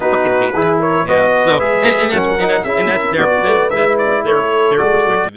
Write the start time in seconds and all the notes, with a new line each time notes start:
0.00 B3 D#4 F#4 B4
0.53 E3 E4 G#4
0.79 A#4 C#5
1.07 B3 F#4 B4 D#5
1.58 G#3 G#4 E5
2.11 F#3 C#4 A#4 F#5
2.40 D#4
2.63 C#4 E4 G#4 E5
2.91 A#4
3.17 B3 F#4 B4 D5
3.45 A3
3.70 G#3 E4 E5
3.98 D5
4.24 A3 A4 C#5
4.77 G#3 F#4 D5
5.06 F#3